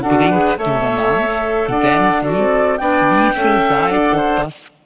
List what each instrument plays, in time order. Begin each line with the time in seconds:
0.00 bassoon D4, clarinet F#4, oboe A4, flute F#5
0.30 clarinet G#4, oboe B4
0.57 bassoon A3, clarinet A4, oboe C#5, flute E5
1.67 bassoon D4, oboe D5, flute F#5
2.22 clarinet F#4, oboe A4, flute D5
2.37 bassoon C4
2.77 bassoon B3, clarinet D4, oboe D5, flute G5
3.34 bassoon C#4, clarinet A4, oboe E5
3.88 bassoon D4, oboe D5, flute F#5
4.16 oboe C5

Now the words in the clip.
bringt durcheinander, indem sie Zweifel sagt, ob das